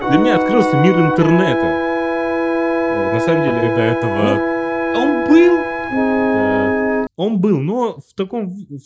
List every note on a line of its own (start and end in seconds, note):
0.00 1.19 D#4
0.00 1.19 F#4
0.00 5.90 B4
0.00 1.18 F#5
1.19 5.89 E4
1.19 5.91 E4
1.19 7.07 G#5
5.90 7.07 C4
5.90 7.07 D#4
5.90 7.07 G#4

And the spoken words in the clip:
Для меня открылся мир интернета. Э, на самом А деле... ты до этого... ну, он был, э, он был, но в таком